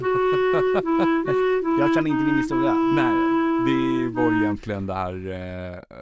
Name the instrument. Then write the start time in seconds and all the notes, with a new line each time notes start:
clarinet
0.00 F#4
0.82 E4
1.23 F#4
1.61 E4
2.06 D#4
2.47 E4
4.12 D#4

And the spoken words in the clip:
Jag kan inte min historia. nej, det var egentligen det här eh,